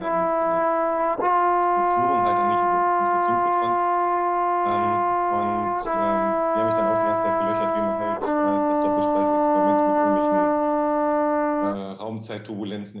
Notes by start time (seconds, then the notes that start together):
0.00 E4
1.20 F4
5.85 E4
8.25 D4